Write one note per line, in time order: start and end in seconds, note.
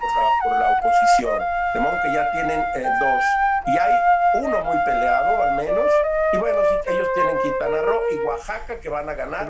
0.00 0.40 A#5
0.40 0.80 F#5
0.81 1.21 F5
1.23 1.38 D#5
1.38 2.79 F5
2.82 3.63 G5
3.63 4.42 F5
4.42 4.62 D#5
4.63 5.64 F5
5.66 6.03 D5
6.03 6.43 D#5
6.43 6.83 D5
6.85 7.63 C5
7.63 8.43 A#4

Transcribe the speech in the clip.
Por la, por la- por la oposición. De modo que ya tienen eh, dos. Y hay uno muy peleado, al menos. Y bueno, sí, ellos tienen Quintana Roo y Oaxaca que van a ganar.